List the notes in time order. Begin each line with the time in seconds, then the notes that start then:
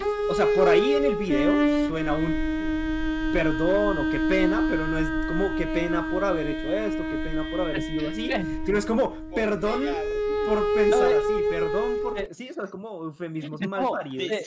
0.00 G#4
1.28 D4
1.94 D#4
9.65 G#4